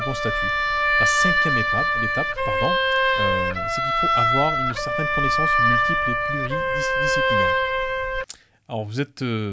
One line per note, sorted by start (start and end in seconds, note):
0.00 2.35 D5
2.36 3.53 C5
3.55 4.72 E5
4.74 6.49 D5
6.49 8.24 C5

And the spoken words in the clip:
bon statut. La cinquième étape, l'étape pardon, c'est qu'il faut avoir une certaine connaissance multiple et pluridisciplinaire. Alors vous êtes